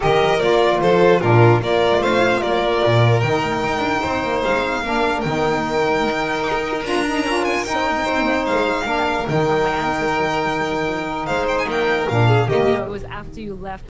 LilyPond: <<
  \new Staff \with { instrumentName = "violin" } { \time 4/4 \tempo 4 = 149 dis''4 d''4 c''4 ais'4 | d''4 f''4 d''2 | g''2. f''4~ | f''4 g''2.~ |
g''4 ais''4. gis''8 g''4~ | g''4 f''2 g''4~ | g''1 | f''8 g''16 gis''16 g''4 f''4 dis''4 | }
  \new Staff \with { instrumentName = "violin" } { \time 4/4 ais'2 a'4 f'4 | ais'4 c''4 ais'2~ | ais'2 c''2 | ais'1~ |
ais'1 | c''2 ais'2~ | ais'1 | c''4 ais'4. gis'8 g'4 | }
  \new Staff \with { instrumentName = "saxophone" } { \time 4/4 g'4 f'2 d'4 | f'1 | dis'1 | d'4 dis'2.~ |
dis'4 f'8 dis'8 f'4 dis'4~ | dis'2 d'4 dis'4~ | dis'1~ | dis'2 d'4 ais4 | }
  \new Staff \with { instrumentName = "double bass" } { \time 4/4 dis4 ais4 f4 ais,4 | ais4 a4 ais4 ais,4 | dis4 dis'8 d'8 c'8 ais8 gis4 | ais4 dis2. |
dis'4 d'2 dis'4 | c'4 gis4 ais4 dis4~ | dis1 | gis4 ais4 ais,4 dis4 | }
>>